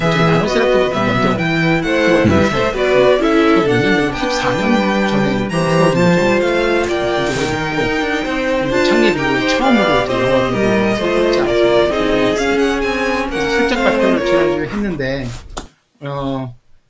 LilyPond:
<<
  \new Staff \with { instrumentName = "violin" } { \time 4/4 \tempo 4 = 131 e''4 dis''4 e''4 g''4 | fis''4 e''4 d''4 e''4 | fis''4 g''2. | ais''4 a''4 f''4 g''4~ |
g''2. a''4 | g''4 f''4 dis''2~ | dis''4 d''4 dis''4 f''8 fis''8 | gis''4 fis''4 f''8 dis''8 cis''4 | }
  \new Staff \with { instrumentName = "violin" } { \time 4/4 b'1 | c''4 b'8 c''8 b'4 a'4~ | a'4 b'2. | c''2. d''4 |
ais'2 c''2 | ais'8 c''8 d''4 c''4 ais'4 | c''4 ais'4 gis'2~ | gis'4 ais'4 c''4 ais'4 | }
  \new Staff \with { instrumentName = "viola" } { \time 4/4 gis'4 fis'4 b4 e'4~ | e'4. a'8 fis'4 e'4 | d'1 | g'4 f'2. |
dis'2. f'4 | g'1 | f'2 dis'4 cis'4~ | cis'2 c'4 f'4 | }
  \new Staff \with { instrumentName = "cello" } { \time 4/4 e4 b4 g8 fis8 e4 | a4 g8 a8 b4 cis'4 | d'4 b4 g2 | e4 f8 g8 a4 ais4 |
dis4 dis'8 d'8 c'4 d'4 | dis'4 b4 c'4 g4 | a4 ais4 c'4 cis'4 | c'4 ais4 a4 ais4 | }
>>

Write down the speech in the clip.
그러니까 저희 나노 셀렉트보다 더 먼저 세워진 음. 회사예요. 그러니까 거의 몇 년 된 거? 14년 전에 세워진 거죠. 되게 오래됐고 창립 이후에 처음으로 이제 영업이익을 내면서 흑자 선언에 성공을 했습니다. 그래서 실적 발표를 지난주에 했는데 어,